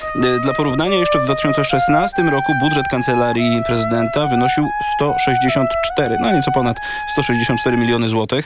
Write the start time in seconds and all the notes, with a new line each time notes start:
0.00 D#5
0.84 D5
1.26 D#5
1.68 F5
2.12 G5
2.94 G#5
3.37 E5
4.19 F#5
4.61 G#5
5.06 F#5
5.48 E5
5.89 F#5
6.73 G#5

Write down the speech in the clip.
E, dla porównania jeszcze w 2016 roku budżet kancelarii prezydenta wynosił 164, no nieco ponad 164 miliony złotych.